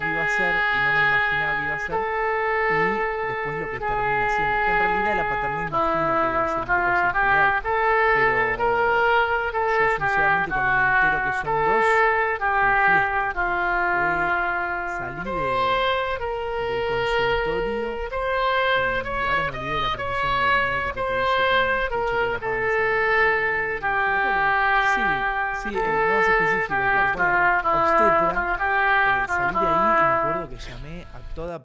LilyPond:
\new Staff \with { instrumentName = "oboe" } { \time 4/4 \tempo 4 = 63 gis'2 a'2 | gis'2 e'4 f'8 g'8 | a'4 ais'4 a'8 g'8 fis'4 | a'4 g'4 f'2 |
c''4 ais'2 c''4 | cis''8 dis''8 cis''4 c''4 ais'8 a'8~ | a'4 g'2 a'4 | g'8 f'8 e'8. f'16 g'8. f'16 e'4 | }